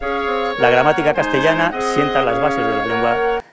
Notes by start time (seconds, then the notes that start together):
0.00 C#4 G#4 C#5 F5
0.26 C4
0.55 A#3 A#4 F#5
1.13 G#3 D#4 C5 G#5
1.70 C4 G#4 D#5 F#5
2.27 C#4 C#5 F5
2.84 A#3 A#4 F#5